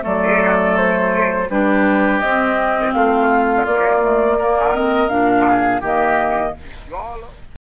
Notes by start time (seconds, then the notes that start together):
0.00 F#3 A3 A4 D5
0.76 C5
1.50 G3 D4 G4 B4
2.19 C4 D#5
2.92 A3 F4 F5
3.65 A#3 D5
4.02 A3
4.37 A#3 A#4
4.73 C4 D#5
5.08 A#2 D4 F5
5.48 G#4
5.80 D#3 A#3 G4 D#5